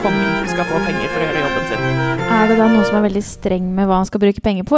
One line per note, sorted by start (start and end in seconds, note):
0.00 0.44 G3
0.00 0.43 E4
0.00 0.46 A#4
0.00 0.44 G5
0.44 0.66 F3
0.44 1.75 F4
0.44 0.65 G#4
0.44 1.30 G#5
0.65 0.87 A#4
0.71 0.91 G3
0.90 1.09 G#3
0.90 1.96 C5
1.09 1.31 A#3
1.32 1.75 C4
1.32 2.18 G5
1.75 2.17 C3
1.75 2.18 E4
1.96 2.16 A#4
2.16 2.60 F3
2.16 3.06 F4
2.16 2.59 A4
2.16 2.61 F5
2.60 3.04 A#3
2.60 3.04 A#4
2.60 3.06 D5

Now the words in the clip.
kongen skal få penger for å gjøre jobben sin. Er det da noen som er veldig streng med hva han skal bruke penger på,